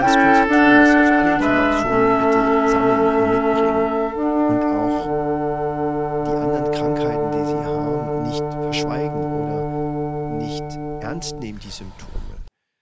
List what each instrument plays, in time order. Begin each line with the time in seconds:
0.00 bassoon C#4, clarinet E4, oboe A4, flute G5
0.47 bassoon D4, clarinet D4, flute F#5
1.39 bassoon G#3, oboe B4, flute E5
1.82 clarinet C#4, oboe A4
1.89 bassoon A3
4.15 clarinet D4, bassoon D4, flute F#5
5.04 bassoon D3